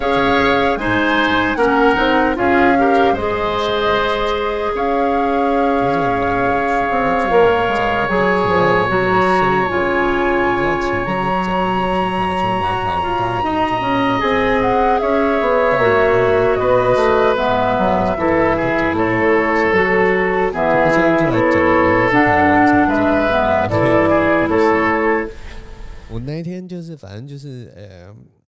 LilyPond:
<<
  \new Staff \with { instrumentName = "flute" } { \time 4/4 \tempo 4 = 76 f''4 gis''4 fis''4 f''4 | dis''2 f''2~ | f''2~ f''16 gis''4 ais''8.~ | ais''16 gis''4.~ gis''16 ais''2~ |
ais''2 gis''8 fis''8 e''4~ | e''4 dis''4 e''2 | cis''4 a'4 e''4 cis''4 | fis''4 e''4 d''4 cis''4 | }
  \new Staff \with { instrumentName = "oboe" } { \time 4/4 cis''4 c''4 ais'4 gis'8 ais'8 | c''2 cis''2~ | cis''1~ | cis''1~ |
cis''4 dis''2 cis''4~ | cis''4 b'2 a'8 gis'8 | a'2 gis'4 a'4~ | a'4 b'4 a'8 gis'8 a'4 | }
  \new Staff \with { instrumentName = "clarinet" } { \time 4/4 gis'4 dis'4 cis'8 dis'8 f'8 g'8 | gis'1~ | gis'4~ gis'16 ais'4 gis'4 fis'8.~ | fis'16 f'4.~ f'16 fis'2~ |
fis'2 gis'2 | fis'2 b4 e'4~ | e'4 fis'4 b8 e'4. | d'4. b8 e'2 | }
  \new Staff \with { instrumentName = "bassoon" } { \time 4/4 cis'4 gis4 ais8 c'8 cis'4 | gis2 cis'2~ | cis'8. c'8 ais8 gis8 fis8 f8 fis8.~ | fis16 cis4.~ cis16 fis2 |
fis'8 f'8 dis'8 cis'8 c'4 cis'8 b8 | ais4 b8 a8 gis8 fis8 e4 | a4 fis4 e4 b4 | d'4 gis4 e4 a4 | }
>>